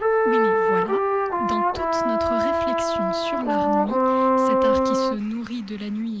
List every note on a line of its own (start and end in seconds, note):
0.00 0.86 A4
0.88 1.31 G4
1.31 1.74 F4
1.75 3.44 E4
3.44 3.87 D4
3.89 5.18 C4